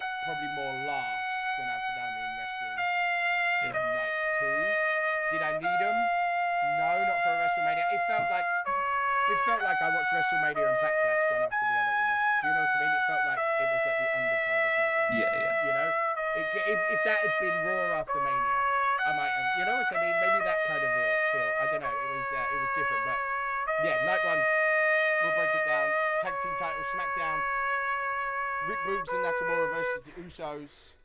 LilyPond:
\new Staff \with { instrumentName = "trumpet" } { \time 4/4 \tempo 4 = 64 fis''2. f''4 | dis''2 f''2~ | f''4~ f''16 cis''4 fis''4 dis''8.~ | dis''16 gis''4 fis''4 e''4.~ e''16~ |
e''4~ e''16 dis''2 cis''8.~ | cis''16 fis''4 e''8 dis''4. cis''8.~ | cis''4~ cis''16 dis''2~ dis''8. | cis''2. b'4 | }